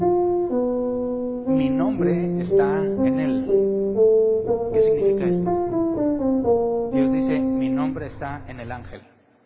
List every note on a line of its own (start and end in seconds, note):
0.00 0.49 F4
0.49 1.46 B3
1.46 1.95 C4
1.97 2.47 F3
2.48 2.97 G3
2.97 3.46 C4
3.47 3.94 G3
3.94 4.44 A3
4.46 4.71 A#3
4.72 4.97 A3
4.99 5.20 G3
5.20 5.45 F3
5.45 5.70 F4
5.70 5.95 E4
5.96 6.18 D4
6.18 6.43 C4
6.43 6.92 A#3
6.92 7.91 C4